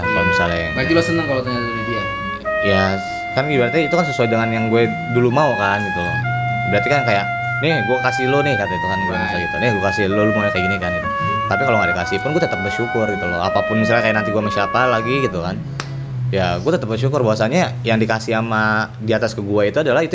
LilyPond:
\new Staff \with { instrumentName = "trumpet" } { \time 4/4 \tempo 4 = 125 b'4 dis''2 cis''4~ | cis''4 dis''4 f''2~ | f''2. gis''4~ | gis''4 f''2. |
g''2 ais''4 gis''4~ | gis''4 dis''4 f''8 dis''8 cis''4 | f''4 fis''2. | dis''2 cis''2 | }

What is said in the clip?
Kalau Iya. misalnya yang- Berarti lo seneng kalau ternyata udah dia. ya kan ibaratnya itu kan sesuai dengan yang gue dulu mau kan gitu loh. Berarti kan kayak nih gue kasih lo nih kata itu kan gue misalnya Right. gitu. Nih gue kasih lo, lo mau kayak gini kan gitu. Tapi kalau nggak dikasih pun gue tetap bersyukur gitu loh. Apa pun misalnya kayak nanti gue sama siapa lagi gitu kan. Ya gue tetap bersyukur bahwasanya yang dikasih sama di atas ke gue itu adalah itu